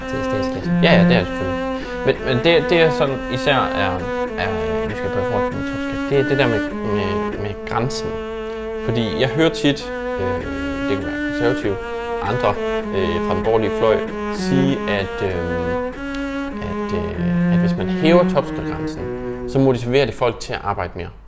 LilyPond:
\new Staff \with { instrumentName = "cello" } { \time 4/4 \tempo 4 = 98 c'4 f4 c'4 b8 a8 | b4 c'4. b8 a4 | b4 cis'4 d'4 gis4 | a1 |
b4 cis'4 d'4 ais4 | b8 a8 gis4 a4 gis8 fis8 | gis8 ais8 b4 cis'4 gis4 | f4 fis4 dis4 b,4 | }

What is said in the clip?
til statskassen. Ja, ja, det er det selvfølgelig. Men, men det, det er sådan især er, er det skal jeg prøve med topskat, det er det der med, med, med grænsen. Fordi jeg hører tit, øh, det kunne være konservativ, andre øh, fra den borgerlige fløj, sige, at, øh, at, øh, at hvis man hæver topskatgrænsen, så motiverer det folk til at arbejde mere.